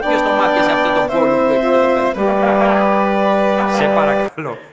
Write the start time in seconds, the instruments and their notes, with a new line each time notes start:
0.00 bassoon B3, saxophone D4, violin D5, clarinet G5
1.07 bassoon C4, saxophone E4, violin C5, clarinet E5
1.58 saxophone F4
2.14 bassoon G3, saxophone G4, violin B4, clarinet D5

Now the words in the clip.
Ποιος το μάτιασε αυτό το γκόλουμ που έχετε εδώ πέρα; Σε παρακαλώ.